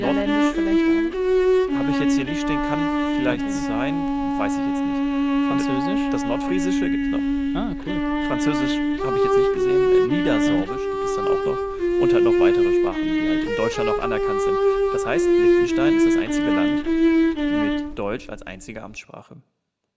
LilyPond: \new Staff \with { instrumentName = "viola" } { \time 4/4 \tempo 4 = 107 cis'8 d'8 e'4 fis'4 cis'4 | d'2 cis'2~ | cis'1~ | cis'2 d'2 |
g'4 fis'4 d'4 g'4~ | g'4 f'2 dis'4 | ais'8 gis'8 g'2 f'4 | e'4 d'4 e'4 d'4 | }